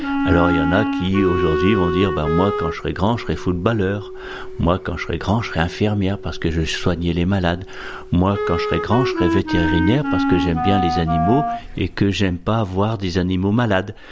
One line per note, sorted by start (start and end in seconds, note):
0.00 1.09 C#4
1.11 2.20 F#4
2.21 2.73 G#4
2.73 8.32 F#4
8.32 8.86 G#4
8.88 9.13 F#4
9.13 9.41 E4
9.44 9.99 D#4
9.99 10.52 C#4
10.52 11.05 B3
11.05 11.59 A#3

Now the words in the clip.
Alors il y en a qui aujourd'hui vont dire, ben moi quand je serai grand, je serai footballeur. Moi quand je serai grand, je serai infirmière parce que je soignais les malades. Moi quand je serai grand, je serai vétérinaire parce que j'aime bien les animaux et que j'aime pas voir des animaux malades.